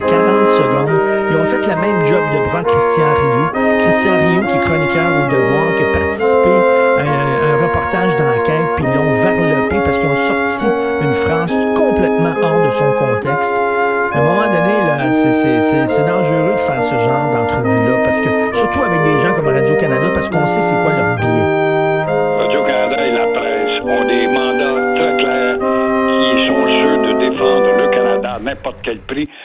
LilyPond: <<
  \new Staff \with { instrumentName = "trumpet" } { \time 4/4 \tempo 4 = 68 gis'4 ais'4 c''4 cis''4 | dis''4 f''4 dis''4 f''4 | cis''2 dis''4 f''4 | fis''4 gis''2 f''4 |
gis''4 g''4 f''2 | dis''4 d''4 dis''4 f''4 | g''4 f''2 g''4 | f''4 dis''2 d''4 | }
  \new Staff \with { instrumentName = "horn" } { \time 4/4 dis'2 gis'4 ais'4 | gis'8 fis'8 f'4 ais'4 c''4 | ais'2 gis'2 | ais'4 gis'4 c''4 gis'4 |
d''4 ais'4 c''4 ais'4~ | ais'8 a'8 ais'2 gis'4 | g'4 c''4 ais'8 gis'8 g'4~ | g'2 fis'4 g'4 | }
  \new Staff \with { instrumentName = "trombone" } { \time 4/4 c'4 dis'2 f'4 | dis'4 cis'2 c'4 | f'4 fis'8 f'8 dis'4 cis'4~ | cis'4 dis'4 gis'4 f'4~ |
f'4 dis'2 d'4 | dis'4 f'4 ais8 c'8 d'4 | dis'2 d'2~ | d'4 c'4 a4 b4 | }
  \new Staff \with { instrumentName = "tuba" } { \time 4/4 gis4 g4 gis4 ais4 | c'4 cis'4 g4 a4 | ais2 c'4 cis'4 | ais4 c'4 gis4 cis'4 |
ais4 dis'4 a4 ais4 | c'4 ais8 gis8 g4 f4 | dis4 gis4 ais4 b4~ | b4 c'2 g4 | }
>>